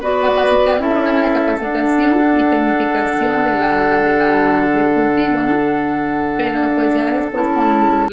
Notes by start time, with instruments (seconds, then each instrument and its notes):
0.00 bassoon B3, clarinet F#4, oboe B4, flute D5
0.78 bassoon C#4, clarinet E4, oboe A4, flute E5
1.58 clarinet D4, bassoon D4, flute F#5
3.16 bassoon D3
6.52 bassoon D4
7.33 bassoon C#4, clarinet E4, flute A5